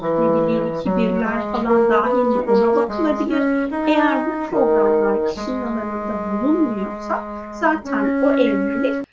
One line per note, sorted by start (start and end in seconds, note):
0.00 0.82 E3
0.84 1.23 F#3
1.23 1.64 G#3
1.67 2.02 A#3
2.02 2.43 B3
2.46 2.87 A#3
2.88 3.27 G#3
3.27 3.68 C#4
3.71 4.51 D#4
4.51 5.33 D#3
5.35 7.82 G#3
7.83 9.04 C#4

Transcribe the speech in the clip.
ne bileyim kibirler falan dahil mi ona bakılabilir. Eğer bu programlar kişinin alanında bulunmuyorsa zaten o evlilik